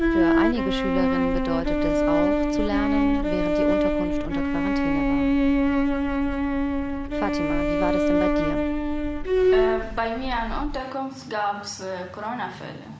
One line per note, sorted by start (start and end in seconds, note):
0.00 0.54 E4
0.55 1.62 C4
1.64 2.70 D4
2.70 3.23 C#4
3.23 4.28 D4
4.28 7.09 C#4
7.09 9.23 D4
9.25 9.78 F#4